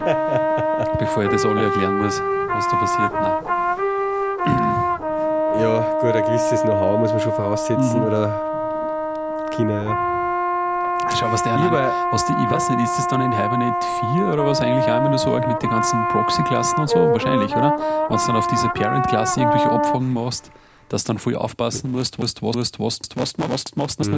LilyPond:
\new Staff \with { instrumentName = "trombone" } { \time 4/4 \tempo 4 = 96 dis'2 g'2 | f'4 dis'8 f'8 g'4 f'4 | dis'1~ | dis'2.~ dis'8. f'16~ |
f'1~ | f'2. dis'4~ | dis'4 f'2 ais8 c'8 | d'8 dis'8 f'4 fis'4 d'4 | }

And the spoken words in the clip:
bevor ich das alle erklären muss, was da passiert. Nein. Ja, gut, ein gewisses Know-how muss man schon voraussetzen mhm. oder China, ja. Schau, was der ich, alleine, was die, ich weiß nicht, ist das dann in Hibernate 4 oder was eigentlich auch immer nur so arg mit den ganzen Proxy-Klassen und so? Wahrscheinlich, oder? Wenn du dann auf dieser Parent-Klasse irgendwelche Abfragen machst, dass du dann voll aufpassen musst, was du was, was, was, was, machst das mhm.